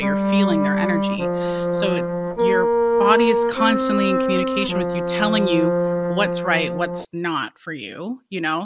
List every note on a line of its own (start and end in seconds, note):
0.00 1.17 G3
1.17 2.35 F3
2.36 3.53 A#3
3.53 4.67 C4
4.67 7.03 F3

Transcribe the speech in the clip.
You're feeling their energy. So it, your body is constantly in communication with you, telling you what's right, what's not for you, you know?